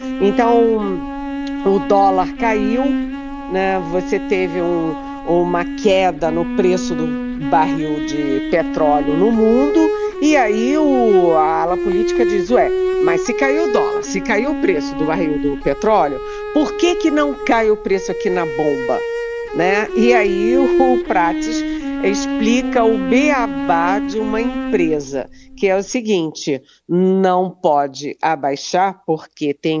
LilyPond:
\new Staff \with { instrumentName = "viola" } { \time 4/4 \tempo 4 = 77 c'4 cis'2 c'4 | cis'1 | b4. cis'8 dis'4 cis'4 | gis'4 fis'2 f'4 |
fis'4 gis'4 cis'2 | gis'2. ais'4~ | ais'4 gis'8 fis'8 f'4 dis'4 | cis'4 c'4 cis'4 c'4 | }